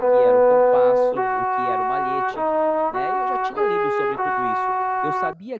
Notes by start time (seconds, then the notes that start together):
0.00 B3
1.16 F#4
2.35 D#4
2.93 F#4
3.56 G#4
4.17 F#4